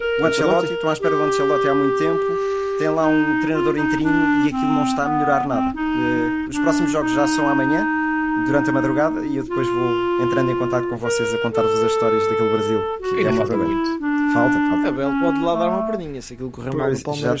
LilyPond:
\new Staff \with { instrumentName = "clarinet" } { \time 4/4 \tempo 4 = 120 ais'2 g'2~ | g'2 dis'4 f'8 dis'8 | d'4 c'4 b4 c'8 dis'8~ | dis'4 d'4 dis'2~ |
dis'2. f'4~ | f'2 ais'4 a'4~ | a'2 fis'4 e'4 | d'2 cis'4 a4 | }